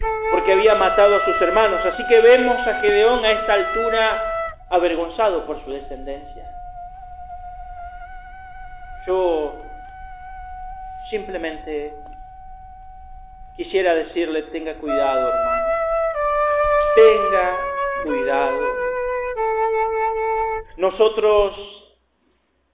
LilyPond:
\new Staff \with { instrumentName = "flute" } { \time 4/4 \tempo 4 = 93 a'4 e''2 fis''4~ | fis''4 e''2 fis''4~ | fis''1~ | fis''1~ |
fis''1~ | fis''2. e''4~ | e''4 d''2 cis''4 | b'2 a'2 | }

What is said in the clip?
porque había matado a sus hermanos. Así que vemos a Gedeón a esta altura avergonzado por su descendencia. Yo simplemente quisiera decirle, tenga cuidado, hermano. Tenga cuidado nosotros